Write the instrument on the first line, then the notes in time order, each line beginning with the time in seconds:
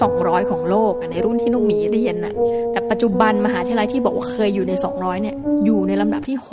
tuba
0.00 B3
1.17 A#3
1.55 G#3
2.35 A#3
3.11 B3
4.68 C#4
5.43 D4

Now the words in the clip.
200 ของโลกในรุ่นที่น้องหมีเรียนน่ะ แต่ปัจจุบันมหาวิทยาลัยที่บอกว่าเคยอยู่ใน 200 เนี่ย อยู่ในลำดับที่